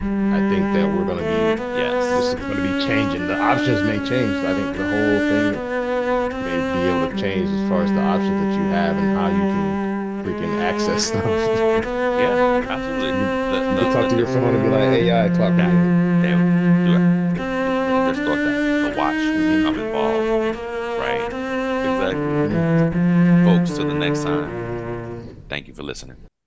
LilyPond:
\new Staff \with { instrumentName = "cello" } { \time 4/4 \tempo 4 = 76 g4. a8 b4 cis'4 | d'4 cis'4 d'4 b4 | c'4 g2.~ | g4 gis4 a4 b4 |
c'2 c4 f4~ | f2 c'4 d'4 | dis'4 a4 ais4 c'4 | d8 e8 f4 d4 ais,4 | }